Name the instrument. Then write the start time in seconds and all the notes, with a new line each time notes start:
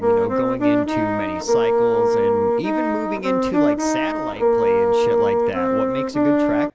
bassoon
0.00 A#3
0.28 C4
0.59 D4
0.86 D#4
1.46 A#3
2.62 D#4
3.23 C4
3.51 D4
3.77 D#4
4.39 A#3
5.52 C4
6.13 D4